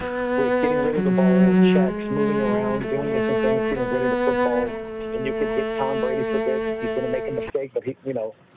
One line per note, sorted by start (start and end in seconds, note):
0.00 0.92 B3
0.96 1.87 F#3
1.87 2.81 G#3
2.82 3.75 A3
3.75 4.66 B3
4.66 7.47 A3